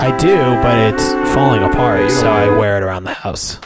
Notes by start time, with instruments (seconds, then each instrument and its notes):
0.00 cello C4, clarinet E4, trumpet E4, flute G4
0.91 clarinet D4, trumpet F#4, flute A4
1.75 cello B3, trumpet G#4, flute B4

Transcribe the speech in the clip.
I do, but it's falling apart, Yeah, you don't so want I that. wear it around the house.